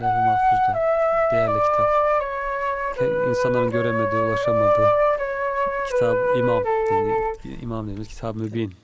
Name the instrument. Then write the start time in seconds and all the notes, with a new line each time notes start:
flute
0.00 F#5
0.73 E5
1.46 D5
2.20 C#5
2.96 B4
3.71 C#5
4.43 D5
5.18 C#5
5.90 B4
6.64 A4